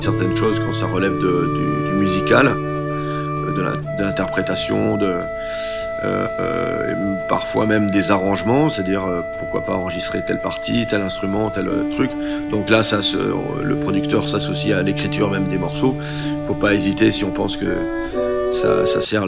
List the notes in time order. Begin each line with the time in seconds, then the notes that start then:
0.00 A2 E4 A4 C#5
0.95 D3 F#4 D5
3.82 A3 C#4 E5
11.68 D4 F#5
13.35 D3
16.21 D4
17.62 C#4 E4
18.11 B3 F#4 D5
18.58 A3 C#5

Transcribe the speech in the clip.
certaines choses quand ça relève de, du, du musical, de la- de l'interprétation, de euh, euh, parfois même des arrangements, c'est-à-dire euh, pourquoi pas enregistrer telle partie, tel instrument, tel euh, truc. Donc là, ça, se- le producteur s'associe à l'écriture même des morceaux. Faut pas hésiter si on pense que ça, ça sert